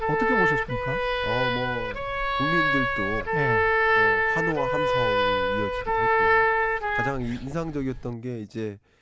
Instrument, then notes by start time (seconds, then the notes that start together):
oboe
0.00 A4
0.68 B4
1.94 C#5
3.25 A4
4.56 B4
5.85 A4
6.81 G#4